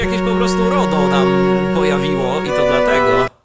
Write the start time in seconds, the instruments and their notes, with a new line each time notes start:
0.00 cello F#3, viola F#4, violin A#4 C#5
2.44 cello B3, violin B4 D5
2.88 viola G4, violin E5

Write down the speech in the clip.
jakieś po prostu RODO nam pojawiło i to dlatego.